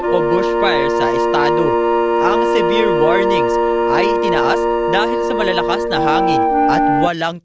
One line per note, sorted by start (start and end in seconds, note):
0.00 7.07 A#3
0.00 5.88 F4
0.00 7.07 D5
0.00 5.90 A#5
5.91 6.49 E4
5.91 7.07 G5
6.49 7.07 D4